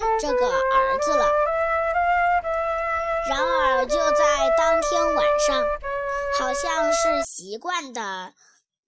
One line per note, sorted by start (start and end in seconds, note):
0.00 0.24 A4
0.26 0.50 B4
0.50 0.98 C5
0.98 1.46 D5
1.46 1.93 E5
1.93 2.42 F5
2.42 3.37 E5
3.37 3.85 C5
3.88 4.37 D5
4.37 4.81 E5
4.81 5.78 D5
5.82 6.75 C#5
6.75 7.24 E5